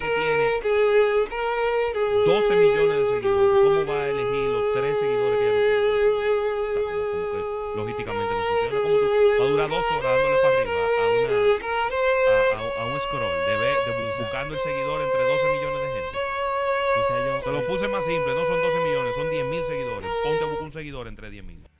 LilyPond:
\new Staff \with { instrumentName = "violin" } { \time 4/4 \tempo 4 = 93 ais'4 gis'4 ais'4 gis'4~ | gis'4 g'4 gis'2~ | gis'1~ | gis'8 ais'4 gis'4. ais'8 c''8~ |
c''8 ais'4 gis'8 ais'8 c''4 cis''8~ | cis''2~ cis''8 c''4.~ | c''4 cis''2 b'4~ | b'2. ais'4 | }